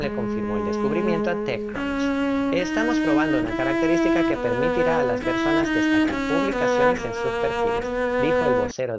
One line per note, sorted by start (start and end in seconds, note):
0.00 1.74 G#3
1.75 2.58 C#4
2.58 3.45 D#4
3.48 4.34 E4
4.34 5.21 B3
5.22 5.64 E4
5.64 6.08 D#4
6.10 6.52 C#4
6.52 6.95 B3
6.97 7.82 A#3
7.82 8.69 B3